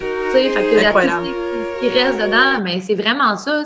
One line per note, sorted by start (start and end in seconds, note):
0.00 0.85 D#4
0.00 0.88 D#4
0.00 0.41 F#4
0.00 0.43 A#4
0.41 0.84 G#4
0.41 0.86 C5
0.85 2.59 A#3
0.85 1.74 F4
0.85 2.59 A#4
0.85 2.59 C#5
1.74 2.59 F#4